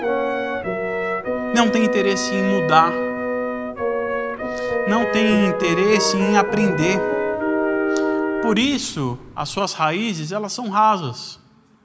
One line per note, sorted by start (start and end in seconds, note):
0.00 0.60 A#3
0.00 0.62 C#4
0.00 0.64 C#5
0.00 0.62 F#5
0.62 1.24 F#3
0.62 4.97 F#4
0.62 1.23 A#4
0.62 1.23 E5
1.23 3.78 B3
1.23 3.77 B4
1.23 3.75 D#5
3.75 4.38 A#3
3.75 4.35 C#5
3.75 4.37 C#5
4.37 4.68 B3
4.37 5.87 B4
4.37 5.57 D#5
4.68 4.97 A#3
4.97 5.27 G#3
4.97 5.87 G#4
5.30 5.59 F#3
5.59 5.88 F3
5.59 6.19 C#5
5.87 6.18 G3
5.87 6.16 D#4
5.87 6.47 A#4
6.16 6.46 G#3
6.16 6.47 G#3
6.16 7.39 B4
6.47 6.79 D#3
6.47 6.77 A#3
6.47 6.64 G#4
6.65 6.79 G4
6.78 7.08 B3
6.78 8.59 D#4
6.78 7.38 G#4
7.08 7.37 C#4
7.37 8.57 D#4
7.37 8.58 G4
7.37 8.59 A#4